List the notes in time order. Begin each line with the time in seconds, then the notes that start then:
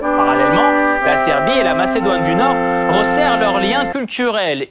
0.00 B3 D4 G4 D5
1.00 C4 E5
1.98 F3 A4 F5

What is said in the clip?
Parallèlement, la Serbie et la Macédoine du Nord resserrent leurs liens culturels.